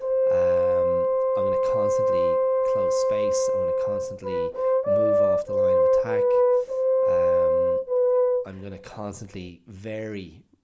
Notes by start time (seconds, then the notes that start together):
0.00 C5
4.22 B4
4.54 C5
4.83 D5
5.47 C5
6.05 B4
6.67 C5
7.87 B4